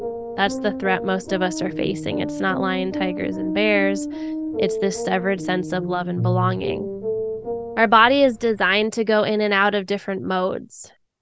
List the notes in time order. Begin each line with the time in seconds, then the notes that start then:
0.00 A#3
0.45 C4
0.82 A#3
1.27 D#4
1.67 D#3
2.10 D4
2.48 C4
2.91 D4
3.31 D#4
3.72 D4
4.11 D#4
4.53 A3
4.94 A#3
5.35 D#3
5.76 F3
6.16 A#2
6.61 G3
7.01 A3
7.44 A#3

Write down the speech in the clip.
That's the threat most of us are facing. It's not lion, tigers, and bears. It's this severed sense of love and belonging. Our body is designed to go in and out of different modes.